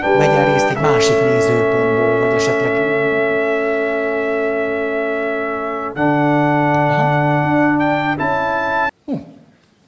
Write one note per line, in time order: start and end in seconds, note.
0.00 0.79 G3
0.00 0.74 D4
0.00 0.75 B4
0.00 0.75 G5
0.75 5.95 A3
0.75 5.96 C#4
0.75 8.89 A4
0.75 5.94 E5
5.95 7.42 D3
5.95 8.17 D4
5.95 7.79 F#5
7.42 8.16 D4
7.79 8.16 G5
8.17 8.89 C#4
8.17 8.89 E4
8.17 8.89 A5